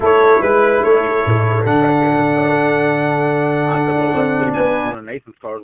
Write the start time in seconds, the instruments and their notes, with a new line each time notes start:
0.00 tuba A3, trombone E4, horn A4, trumpet C#5
0.41 tuba G#3, horn B4, trumpet B4
0.83 tuba A3, horn A4, trumpet C#5
1.25 tuba A2
1.64 tuba D3, trombone D4, trumpet F#5
3.71 tuba D4
4.13 tuba C4
4.53 tuba B3, horn B4, trumpet G#5